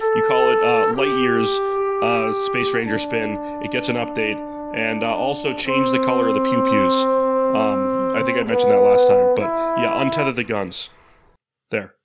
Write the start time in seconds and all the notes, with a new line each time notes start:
0.00 A4
0.95 G4
2.83 D4
5.64 C4
8.45 B3
9.39 E4